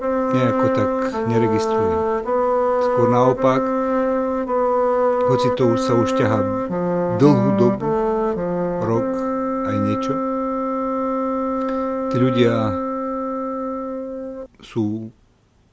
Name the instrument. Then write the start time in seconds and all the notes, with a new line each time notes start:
bassoon
0.00 C4
1.11 A3
2.24 B3
3.35 C4
4.46 B3
5.58 C4
6.69 F3
7.21 G3
7.79 A3
8.34 F3
8.92 C4